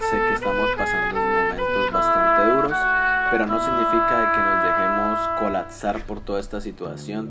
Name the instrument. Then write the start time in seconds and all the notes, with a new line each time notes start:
oboe
0.00 A4
0.41 B4
0.76 G#4
1.13 A4
1.57 B4
1.91 E4
2.69 F#4
3.48 E4